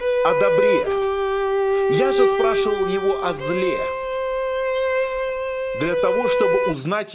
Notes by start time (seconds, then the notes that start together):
0.00 B4
0.85 G4
3.39 C5
5.90 B4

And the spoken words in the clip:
о добре. Я же спрашивал его о зле. Для того, чтобы узнать